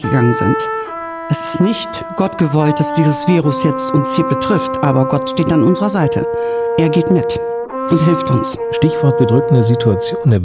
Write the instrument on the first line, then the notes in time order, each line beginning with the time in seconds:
trombone
0.03 A4
0.86 E4
2.59 D4
3.42 C4
5.98 A#3
7.70 C4
8.55 A#3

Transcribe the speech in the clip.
gegangen sind. Es ist nicht Gott gewollt, dass dieses Virus jetzt uns hier betrifft, aber Gott steht an unserer Seite. Er geht mit und hilft uns. Stichwort bedrückende Situation, Herr